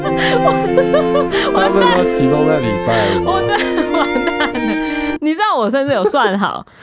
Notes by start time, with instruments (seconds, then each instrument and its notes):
0.00 tuba E3, viola C4, flute G4, violin C5
0.63 tuba F3, flute F4, violin A4
1.30 tuba G3, viola A#3, flute E4, violin G4
1.63 violin F4
1.94 tuba A3, viola C4, flute F4, violin C5
2.59 tuba F3, viola F4, flute A4
3.21 tuba A#3, flute A#4, violin D5
3.56 tuba C4, violin D#5
3.86 tuba D4, violin F5
4.53 tuba D#4, viola D#4, violin G5
4.86 viola D4